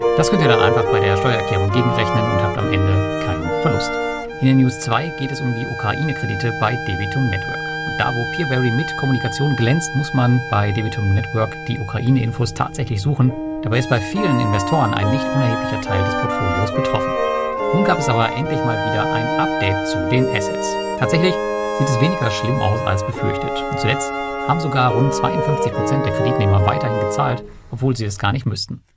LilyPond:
<<
  \new Staff \with { instrumentName = "violin" } { \time 4/4 \tempo 4 = 70 d''4 dis''4 d''4 dis''4 | f''4 g''2.~ | g''1~ | g''1 |
gis''8 ais''4 gis''4 g''8 f''8 dis''8~ | dis''8 f''4 g''2 ais''8~ | ais''8 gis''2~ gis''8 f''4~ | f''4 dis''4 cis''4 c''4 | }
  \new Staff \with { instrumentName = "saxophone" } { \time 4/4 f'4 g'4 gis'4 ais'4~ | ais'1~ | ais'1~ | ais'1~ |
ais'4. dis''4 d''4 c''8~ | c''4 ais'2.~ | ais'8 c''2~ c''8 gis'4~ | gis'4 ais'4 gis'8 g'8 gis'4 | }
  \new Staff \with { instrumentName = "trombone" } { \time 4/4 ais2 f'4 g'4 | d'4 dis'2.~ | dis'1~ | dis'1~ |
dis'8 f'4 dis'4 d'4 g'8~ | g'8 d'4 dis'2~ dis'8~ | dis'2. cis'4~ | cis'4. ais8 dis'2 | }
  \new Staff \with { instrumentName = "tuba" } { \time 4/4 ais8 a8 g4 f4 dis4 | ais4 dis2.~ | dis1~ | dis2.~ dis8 dis'8~ |
dis'8 d'4 c'4 b4 c'8 | ais8 gis8 ais8 dis4 dis'4 g8~ | g8 gis2~ gis8 cis'4~ | cis'4 g4 dis4 gis4 | }
>>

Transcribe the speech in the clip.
Das könnt ihr dann einfach bei der Steuererklärung gegenrechnen und habt am Ende keinen Verlust. In der News 2 geht es um die Ukraine-Kredite bei Debitum Network. Und da, wo Peerberry mit Kommunikation glänzt, muss man bei Debitum Network die Ukraine-Infos tatsächlich suchen. Dabei ist bei vielen Investoren ein nicht unerheblicher Teil des Portfolios betroffen. Nun gab es aber endlich mal wieder ein Update zu den Assets. Tatsächlich sieht es weniger schlimm aus als befürchtet. Und zuletzt haben sogar rund 52 Prozent der Kreditnehmer weiterhin gezahlt, obwohl sie es gar nicht müssten.